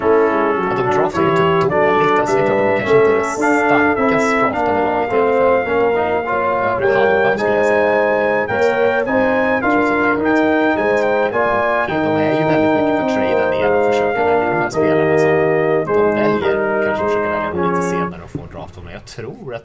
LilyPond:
<<
  \new Staff \with { instrumentName = "trumpet" } { \time 4/4 \tempo 4 = 106 a'2 cis''4 d''4 | e''2 f''4 e''4 | f''1 | g''4 gis''2 g''4 |
gis''4 f''4 g''4 gis''8 g''8 | gis''4 g''2. | f''2 dis''2 | c''4 ais'4 c''4 cis''4 | }
  \new Staff \with { instrumentName = "horn" } { \time 4/4 e'4 fis'4 g'4 a'4 | b'4 a'2. | ais'4 c''4 ais'4 cis''4~ | cis''4 c''2 cis''4 |
c''4 ais'2 c''4 | d''4 ais'2 c''4~ | c''4 ais'8 f'8 g'2 | dis'4 ais'4 gis'2 | }
  \new Staff \with { instrumentName = "trombone" } { \time 4/4 cis'4. d'8 e'4 d'4~ | d'4 cis'4 d'4 e'4 | d'4 c'4 cis'8 dis'8 f'4 | ais4 dis'2 ais'4 |
dis'4 f'4 dis'2 | f'4 dis'2.~ | dis'4 d'4 ais2 | gis4 dis'2 cis'4 | }
  \new Staff \with { instrumentName = "tuba" } { \time 4/4 a8 gis8 fis4 e4 fis4 | g4 a4 d'4 c'4 | ais4 a4 ais2 | g4 gis2 ais4 |
c'4 d'4 dis'4 gis4 | ais4 dis4 dis'8 d'8 c'8 ais8 | gis4 ais4 dis2 | gis4 g4 gis4 f4 | }
>>